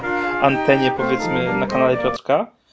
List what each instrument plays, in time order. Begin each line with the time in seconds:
0.00 double bass D4, saxophone F4, flute A#4, trumpet F5
0.23 flute G#4
0.47 double bass D#4, saxophone D#4, flute G4, trumpet G5
0.96 double bass A3, saxophone C4, flute C5, trumpet F5
1.17 saxophone D#4, flute A4
1.23 double bass F3
1.43 double bass G3, saxophone D4, flute A#4
1.67 double bass A3, saxophone C4, flute C5, trumpet D#5
1.91 double bass A#3, saxophone A#3, trumpet D5, flute D5